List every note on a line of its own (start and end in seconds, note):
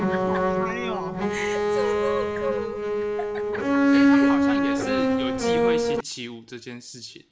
0.00 1.20 F#3
1.20 3.60 G#3
3.60 4.80 C#4
4.82 5.39 C4
5.39 5.99 A#3